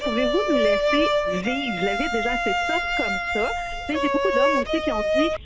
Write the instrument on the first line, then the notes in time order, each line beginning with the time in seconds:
violin
0.00 D5
1.44 F5
3.94 C#5
4.66 D#5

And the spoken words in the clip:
Pouvez-vous nous laisser vivre? Je l'avais déjà assez tough comme ça. Tu sais, j'ai beaucoup d'hommes aussi qui ont dit,